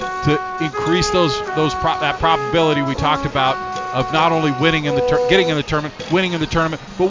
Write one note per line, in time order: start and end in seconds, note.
0.00 0.73 F#4
0.73 1.46 G#4
1.46 2.20 F#4
2.22 2.58 G#4
2.58 2.95 E4
2.96 3.33 C#4
3.35 4.82 F#4
4.82 5.56 B3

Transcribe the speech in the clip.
to increase those those pro- that probability we talked about of not only winning in the getting in the tournament, winning in the tournament, but